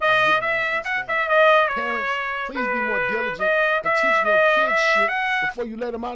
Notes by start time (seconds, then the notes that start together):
0.01 D#5
0.41 E5
0.84 F#5
1.08 E5
1.29 D#5
1.68 C#5
2.55 B4
3.38 D#5
3.84 E5
4.24 D#5
4.67 E5
5.08 F#5